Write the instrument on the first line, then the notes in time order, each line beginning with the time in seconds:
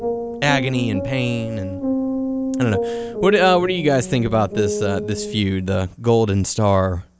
tuba
0.00 A#3
0.46 C4
0.92 C#4
1.80 C4
2.71 A#3
3.13 G#3
3.62 F#3
4.50 G#3